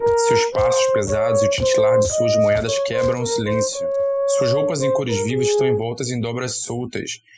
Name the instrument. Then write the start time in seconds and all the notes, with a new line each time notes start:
horn
0.00 A#4
0.52 C5
1.06 C#5
1.59 C5
2.09 D#5
2.65 C#5
2.92 C5
3.18 A#4
3.44 C5
3.71 C#5
4.78 C5
5.07 A#4
5.29 G#4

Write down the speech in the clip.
Seus passos pesados e o tintilar de suas moedas quebram o silêncio. Suas roupas em cores vivas estão envoltas em dobras soltas,